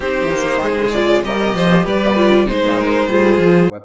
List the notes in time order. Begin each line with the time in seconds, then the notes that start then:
0.00 C4 D#4 G4 C5
0.30 A#3
0.61 G#3 G#4
0.91 F4 D5
1.23 G3 G4 A#4 D#5
1.54 F3 C5
1.84 G3 B4 D5
2.16 F4
2.46 G#3 D#4 C5
2.78 A#4
3.08 G3 F4 G#4
3.37 F3